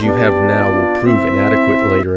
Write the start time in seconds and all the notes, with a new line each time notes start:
0.00 B3 D4 G4
0.07 D5
0.54 F4
1.04 C4 E4 E5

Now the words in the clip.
you have now will prove inadequate later